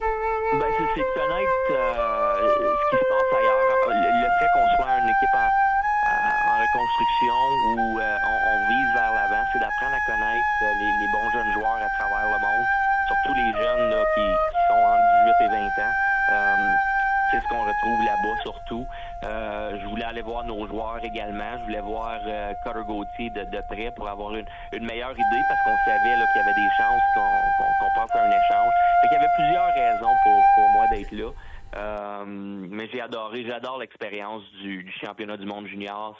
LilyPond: \new Staff \with { instrumentName = "flute" } { \time 4/4 \tempo 4 = 62 a'4 c''4 d''4 c''4 | f''4 g''4 gis''4 ais''4 | g''2 gis''2 | g''2 dis''4 f''4 |
g''2 gis''4 f''4~ | f''1~ | f''2 g''2~ | g''4 f''2 g''4 | }